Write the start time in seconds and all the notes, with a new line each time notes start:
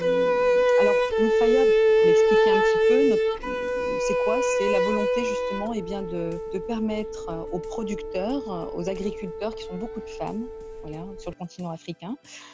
0.00 B4
1.10 A4
3.42 B4
5.66 A4